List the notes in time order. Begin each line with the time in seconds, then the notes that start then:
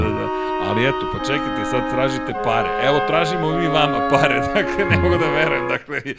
0.00 D#4 F#4 D#5 A#5
1.15 C4 D#4 G#5
2.28 G#4 C5 F#5
2.34 G#3
3.45 C#4 C#5 F5
4.60 F4 G#4 C#5
5.20 B3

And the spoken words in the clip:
da, da. Ali eto, pa čekajte, sad tražite pare. Evo, tražimo mi vama pare. Dakle, ne mogu da verujem. Dakle,